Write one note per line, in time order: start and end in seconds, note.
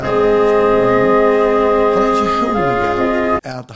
0.00 2.55 G#3
0.00 2.56 C4
0.00 3.39 G#4
0.00 2.53 D#5
2.53 2.95 C#4
2.53 3.39 F4
2.53 2.95 F5
2.95 3.37 C4
2.95 3.39 D#5